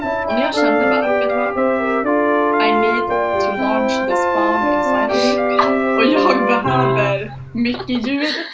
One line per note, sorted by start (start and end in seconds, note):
0.00 0.54 C#4
0.00 0.52 E4
0.00 0.51 E5
0.00 0.26 A5
0.28 0.53 G5
0.52 0.79 D4
0.52 1.03 A4
0.52 1.55 D5
0.52 1.02 F5
0.79 1.03 C4
1.02 1.54 B3
1.02 2.05 G4
1.02 1.27 G5
1.28 1.54 F5
1.55 2.02 C4
1.55 1.79 C5
1.55 2.04 E5
1.79 2.03 A#4
2.02 2.78 D4
2.02 3.57 F4
2.02 3.05 A4
2.02 2.53 D5
2.53 3.03 F5
2.81 3.06 A3
3.07 3.33 A#3
3.07 3.58 D5
3.07 4.09 G5
3.33 3.57 G3
3.57 4.07 C4
3.57 4.08 E4
3.57 4.61 C5
4.07 4.33 F4
4.07 5.09 F4
4.07 5.08 A5
4.33 4.58 E4
4.60 4.84 D4
4.60 5.83 D5
4.84 5.09 C4
5.08 5.62 B3
5.08 6.11 G4
5.08 5.34 G5
5.36 5.58 F5
5.58 6.11 C4
5.58 6.08 E5
5.83 6.34 C5
6.11 6.62 G3
6.11 6.64 F4
6.11 6.63 D5
6.37 6.62 B4
6.62 7.16 C3
6.62 7.16 E4
6.62 7.13 G4
6.62 7.14 C5